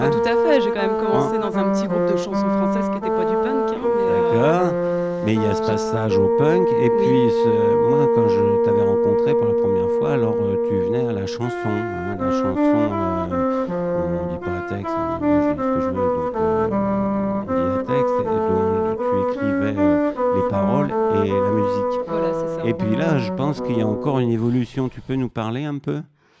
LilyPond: \new Staff \with { instrumentName = "bassoon" } { \time 4/4 \tempo 4 = 79 ais4 a4 g8 f8 g4 | a4 ais4 f4 a4 | ais1~ | ais2. f'4 |
c'8 d'8 e'8 c'8 f4 f'8 e'8 | d'8 c'8 b8 a8 g4 c'8 b8 | a4 b8 cis'8 d'8 b8 g8 a8 | b4 e4 fis4 b,4 | }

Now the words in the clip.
pas tout à fait. J'ai quand même commencé dans un petit groupe de chansons françaises qui n'était pas du punk. Hein, euh, D'accord. Mais il y a ce passage au punk. Et Oui. puis, ce- moi, quand je t'avais rencontré pour la première fois, alors euh, tu venais à la chanson. hein, la chanson, euh, on, on dit pas à texte, hein, mais moi je dis ce que je veux. Donc, euh, on dit à texte. Et dont tu écrivais euh, les paroles et la musique. Voilà, c'est ça. Et puis là, je pense qu'il y a encore une évolution. Tu peux nous parler un peu?